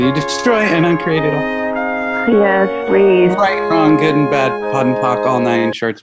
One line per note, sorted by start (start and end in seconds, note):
0.00 1.15 C#4
0.00 1.15 F4
0.00 2.30 G#4
0.00 1.14 C#5
1.14 2.32 C4
1.14 2.29 D#4
1.14 1.72 D#5
1.75 2.31 F5
2.29 3.45 A#3
2.29 2.86 C#4
2.29 4.62 C#5
2.29 3.46 F#5
2.90 3.47 D#4
3.45 5.73 G#3
3.45 4.60 F4
3.45 5.73 G#5
4.60 5.73 D#4
4.60 5.73 C5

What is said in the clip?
you destroy and uncreate it all? Yes, please. Right, wrong, good and bad, POD and POC, all nine shorts,